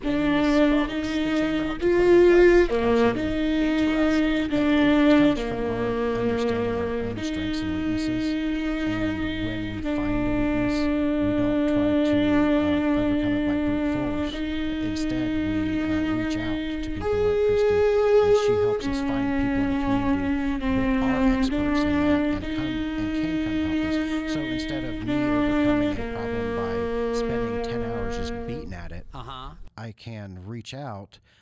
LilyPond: \new Staff \with { instrumentName = "viola" } { \time 4/4 \tempo 4 = 67 d'4 dis'4 f'4 ais8 dis'8~ | dis'4 d'4 ais2 | dis'2. d'4~ | d'1 |
dis'2. gis'4~ | gis'4 cis'2 c'4 | d'4 dis'2. | d'4 ais2. | }